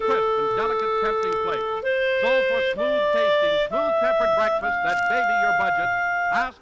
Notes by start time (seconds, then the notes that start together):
0.00 A4
1.83 C5
2.76 D5
3.70 E5
4.61 F5